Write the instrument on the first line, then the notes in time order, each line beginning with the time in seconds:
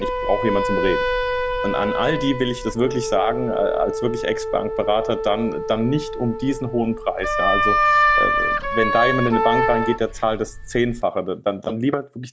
oboe
0.00 B4
2.74 A4
7.22 D5
8.62 C#5
9.30 A4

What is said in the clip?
ich brauche jemanden zum Reden. Und an all die will ich das wirklich sagen, äh, als wirklich Ex-Bankberater, dann, dann nicht um diesen hohen Preis. Ja, also äh, wenn da jemand in eine Bank reingeht, der zahlt das Zehnfache, dann, dann lieber wirklich